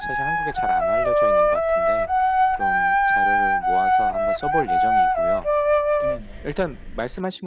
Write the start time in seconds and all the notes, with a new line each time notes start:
0.00 G#5
0.54 F#5
0.79 E5
1.04 D5
1.54 E5
2.06 F#5
2.59 G5
3.60 F#5
4.12 E5
4.40 F#5
4.51 G5
4.65 F#5
5.15 E5
5.43 D5